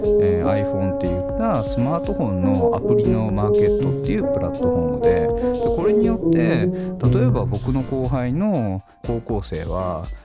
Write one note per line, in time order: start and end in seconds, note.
0.00 0.40 G#3
0.42 2.41 C#4
2.41 2.59 C4
2.59 2.79 A#3
2.83 3.03 G#3
3.04 3.41 F#3
3.41 3.79 G#3
3.79 4.19 C#3
4.20 4.59 C#4
4.59 4.99 B3
5.00 5.40 A#3
5.41 5.59 B3
5.59 5.79 A#3
5.82 6.01 G#3
6.01 6.21 F#3
6.22 6.60 E3
6.60 7.00 F#3
7.02 7.42 B2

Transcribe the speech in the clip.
えー、iPhone っていったスマートフォンのアプリのマーケットっていうプラットフォームで でこれによって例えば僕の後輩の高校生は